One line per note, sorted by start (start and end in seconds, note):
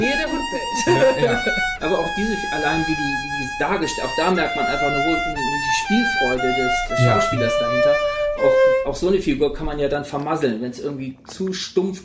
0.00 0.25 G#5
0.26 1.26 A#5
1.26 1.77 F#5
1.81 3.82 G#5
3.82 4.32 A#5
4.35 5.35 F5
5.35 5.85 A5
5.85 6.36 G5
6.37 6.88 F5
6.89 7.36 E5
7.36 8.37 D5
8.37 8.88 C5